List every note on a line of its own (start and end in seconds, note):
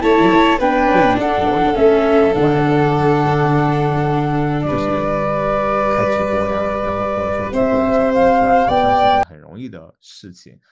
0.00 0.59 A3
0.00 0.58 E4
0.00 0.59 C#5
0.00 0.58 A5
0.59 0.86 B3
0.59 1.74 D4
0.59 1.16 B4
0.59 1.18 G5
0.86 1.15 C#4
1.17 1.75 D4
1.17 4.66 A4
1.17 1.76 F#5
1.74 2.33 A3
1.74 2.31 C#4
1.74 2.33 E5
2.34 4.63 D3
2.34 5.23 D4
2.34 4.62 F#5
4.62 7.52 G3
4.62 7.53 B4
4.62 7.50 D5
5.23 9.23 G4
7.52 8.67 C4
7.52 8.67 C5
7.52 8.12 E5
8.13 8.69 F5
8.67 9.23 B3
8.67 9.23 D5
8.67 9.23 G5